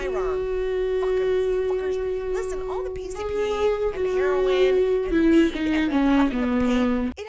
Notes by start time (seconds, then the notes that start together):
0.00 F#4
3.15 G#4
3.95 F#4
5.11 E4
5.54 D#4
5.90 C#4
6.32 B3